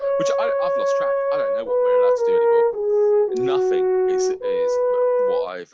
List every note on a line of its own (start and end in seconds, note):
0.00 1.64 C#5
1.66 2.18 B4
2.18 2.72 A#4
2.73 3.27 G#4
3.27 4.36 F#4
4.40 5.48 B4